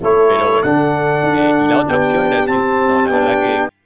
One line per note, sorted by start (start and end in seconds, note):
0.00 0.63 A3
0.00 0.63 E4
0.00 1.86 A4
0.00 0.62 C#5
0.62 1.22 D3
0.62 2.48 D4
0.62 1.86 F#5
1.22 1.84 D4
1.88 2.47 B3
1.88 3.69 G4
1.88 2.47 G5
2.47 3.09 C4
2.47 3.10 C4
2.47 3.07 A5
3.07 3.69 B3
3.07 3.69 D4
3.07 3.69 G5